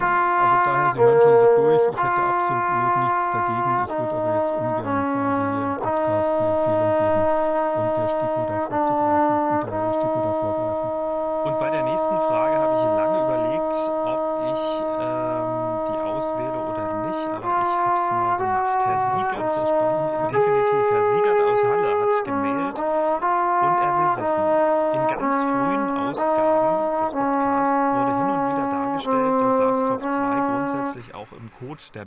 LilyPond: \new Staff \with { instrumentName = "trombone" } { \time 4/4 \tempo 4 = 62 f'4 ais4 f'2 | dis'4 cis'4 dis'2~ | dis'4 d'4 dis'2~ | dis'1~ |
dis'2 f'4 fis'4 | dis'4 gis'2 cis'8 dis'8 | f'4 dis'4 cis'4 dis'4 | cis'2 c'4 cis'4 | }